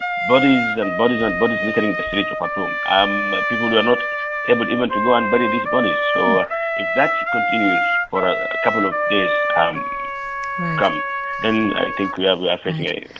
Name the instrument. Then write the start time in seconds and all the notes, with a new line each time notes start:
trumpet
0.00 F5
0.81 D#5
2.43 D5
4.89 C5
5.64 D5
6.49 E5
7.25 F5
8.14 E5
8.91 D5
9.74 C#5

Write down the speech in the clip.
bodies and bodies and bodies littering the streets of Khartoum. Um, people were not able even to go and bury these bodies. So uh, if that continues for a, a couple of days um, right. come, then I think we are, we are facing right.